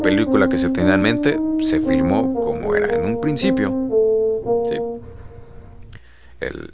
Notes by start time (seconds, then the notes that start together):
0.00 D4
0.26 C4
0.79 D4
1.29 D#4
1.85 C4
2.35 A#3
2.62 G#3
2.88 A#3
3.41 C4
3.90 A3
4.45 A#3